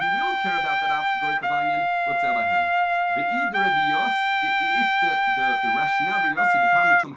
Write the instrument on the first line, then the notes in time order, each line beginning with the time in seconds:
trumpet
0.00 G5
1.42 F5
3.53 G5
6.36 F5